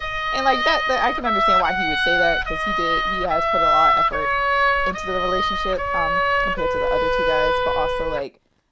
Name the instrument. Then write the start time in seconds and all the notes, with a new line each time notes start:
oboe
0.00 D#5
1.23 E5
1.63 F#5
2.45 D#5
3.29 E5
4.11 C#5
4.93 D#5
5.77 C#5
6.56 B4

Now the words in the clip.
and like that, that I can understand why he would say that because he did he has put a lot of effort into the relationship um compared to the other two guys, but also like